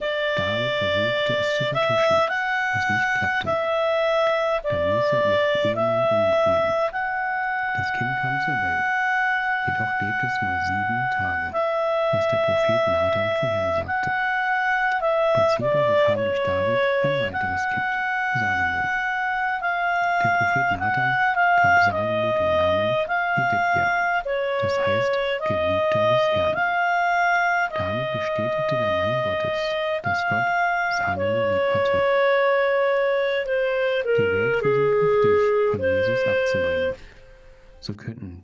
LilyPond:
\new Staff \with { instrumentName = "clarinet" } { \time 4/4 \tempo 4 = 52 d''4. e''8 fis''4 e''4 | d''4 e''4 fis''2~ | fis''2 e''2 | fis''4 e''8 d''8 cis''4 fis''4~ |
fis''4 f''4 fis''8 f''8 dis''4 | f''4 cis''4 dis''4 f''4 | dis''2 f''4 cis''4~ | cis''4 c''8 ais'8 gis'4 c''4 | }